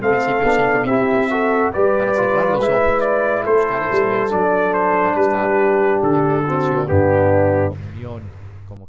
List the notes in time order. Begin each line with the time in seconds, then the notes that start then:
0.00 A3 C4 A4 F5
0.42 B3 D4
0.84 C4 E4 G4 E5
1.29 F#4 A4
1.73 G3 G4 B4 D5
2.16 F4
2.59 G#3 E4 E5
3.00 D5
3.43 A3 A4 C5
3.91 G3
4.29 F#3 D4 D5
4.73 C5
5.15 G3 G4 B4
6.02 D3 A4
6.46 C4 F#4
6.86 G2 B3 D4 G4